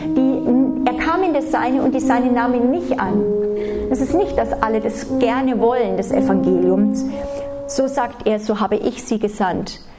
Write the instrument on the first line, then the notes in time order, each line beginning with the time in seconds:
tuba
0.00 D#4
2.01 C4
3.05 G#3
4.05 C#4
5.08 C4
5.57 A#3
6.08 C4
7.10 C#4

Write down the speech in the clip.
die, er kam in das Seine und die Seine nahm ihn nicht an. Es ist nicht, dass alle das gerne wollen, des Evangeliums. So sagt er, so habe ich sie gesandt